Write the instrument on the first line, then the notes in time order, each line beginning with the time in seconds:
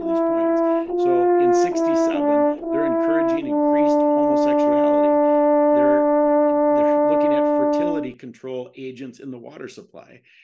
horn
0.00 E4
0.88 F4
1.71 E4
2.13 D4
2.61 E4
3.41 D4